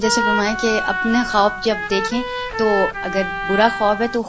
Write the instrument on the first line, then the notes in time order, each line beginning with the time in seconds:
oboe
0.01 A#4
0.43 F#4
1.69 G#4
1.90 A4
2.10 B4
2.52 A4
2.93 G4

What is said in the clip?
جیسے فرمایا کہ اپنے خواب جب دیکھیں تو اگر برا خواب ہے تو